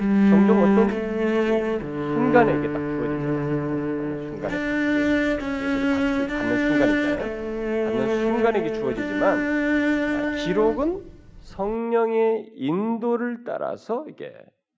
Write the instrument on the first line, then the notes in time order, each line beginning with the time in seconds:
cello
0.00 G3
0.90 A3
1.81 D3
4.49 D4
5.40 C#4
6.28 D4
7.18 A3
8.96 D4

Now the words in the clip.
종종 어떤 순간에 이게 딱 주어집니다. 어? 느 순간에 딱 계시를 받는 순간 있잖아요. 받는 순간에 이게 주어지지만 아, 기록은 성령의 인도를 따라서 이게